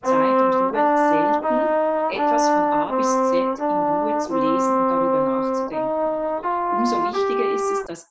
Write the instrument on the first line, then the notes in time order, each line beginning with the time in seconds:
trombone
0.03 C4
0.73 D4
1.42 D#4
2.17 D4
2.87 C4
3.57 D4
4.29 C4
5.71 D#4
6.43 F4
7.13 G4